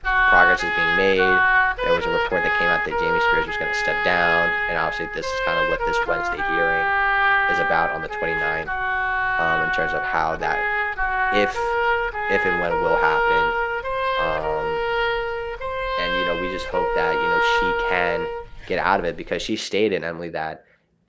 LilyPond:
\new Staff \with { instrumentName = "oboe" } { \time 4/4 \tempo 4 = 104 fis'4 gis'4 fis'4 b'8 ais'8 | gis'4 ais'4 gis'2~ | gis'4 c''4 ais'8 f'8 g'4~ | g'2 gis'4 fis'4~ |
fis'2 gis'4 fis'4 | ais'4 gis'4 ais'2 | c''4 ais'2 c''4~ | c''4 ais'2. | }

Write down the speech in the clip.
progress is being made, there was a report that came out that Jamie Spears was going to step down, and obviously this is kind of what this Wednesday hearing is about on the 29th, um, in terms of how that, if if and when will happen. Um, and you know we just hope that you know she can get out of it because she stated Emily that